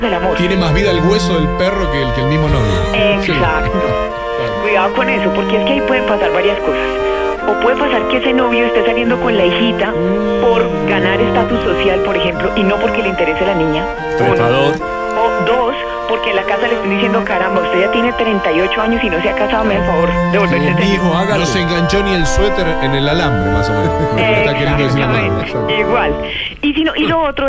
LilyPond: <<
  \new Staff \with { instrumentName = "clarinet" } { \time 4/4 \tempo 4 = 73 c''2 d''4 dis''4 | f''8 dis''8 d''4 dis''4 c''8 d''8 | dis''4 f''8 dis''8 d''4 c''4 | d''4 dis''2 f''4~ |
f''4 g''4 f''4 d''4~ | d''8 dis''8 f''4 g''2 | a''2 g''2 | f''4 e''2 d''4 | }
  \new Staff \with { instrumentName = "violin" } { \time 4/4 a'2 ais'2 | c''4 ais'2 gis'4 | g'4 f'2.~ | f'4 dis'8 f'8 g'4 c''4 |
ais'2 c''4 ais'4~ | ais'4 c''4 d''4 c''4~ | c''4. d''16 e''16 d''4 c''8 ais'8 | a'2~ a'8 g'8 fis'4 | }
  \new Staff \with { instrumentName = "trombone" } { \time 4/4 e'4 f'2 g'4 | f'2 dis'2~ | dis'8 d'8 c'4 ais4 f4 | ais2 dis'2 |
d'4 ais4 f'2 | g'4 f'2 e'4 | f'2. e'4~ | e'8 d'4. cis'4 a4 | }
  \new Staff \with { instrumentName = "cello" } { \time 4/4 a4 f4 ais4 a8 g8 | a4 ais8 gis8 g4 gis8 ais8 | c'8 ais8 a4 ais4 a4 | ais4 g4 c'8 ais8 gis4 |
ais4 dis4 a4 ais4 | a8 g8 a4 ais4 c'4 | f2 ais4 c'4 | d'4 a4 a,4 d4 | }
>>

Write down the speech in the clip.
del amor. Tiene más vida el hueso del perro que el, que el mismo novio. Exacto. Exacto. Cuidado con eso, porque es que ahí pueden pasar varias cosas. O puede pasar que ese novio esté saliendo con la hijita por ganar estatus social, por ejemplo, y no porque le interese la niña. Uno. Trepador. O dos, porque en la casa le están diciendo, caramba, usted ya tiene 38 años y no se ha casado, me da el favor de volverse No, serio". mijo, hágale. No se enganchó ni el suéter en el alambre, más o menos. Lo que le está queriendo decir la madre. Exacto. Igual. Y, si no, y lo otro